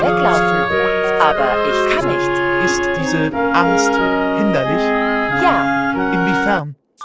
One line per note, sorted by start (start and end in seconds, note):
0.00 0.66 F3
0.00 0.68 G#4
0.00 1.35 C#5
0.00 0.68 F5
0.68 1.36 F#3
0.68 1.34 A#4
0.68 1.99 D#5
1.34 2.00 G#3
1.34 1.66 G#4
1.34 1.99 C5
1.66 1.99 F#4
1.99 2.65 C#3
1.99 2.98 F4
1.99 3.31 G#4
1.99 3.31 C#5
2.65 2.97 C#4
2.97 3.30 C4
2.97 3.30 D#4
3.30 3.64 A#3
3.30 4.62 C#4
3.30 4.63 A#4
3.30 3.98 F5
3.64 3.97 G#3
3.98 4.64 F#3
3.98 5.29 D#5
4.63 5.28 G#3
4.63 5.30 C4
4.63 5.93 G#4
5.28 5.94 C#3
5.28 6.59 C#4
5.28 5.95 F5
5.93 6.59 F#3
5.93 6.59 A#4
5.93 6.59 F#5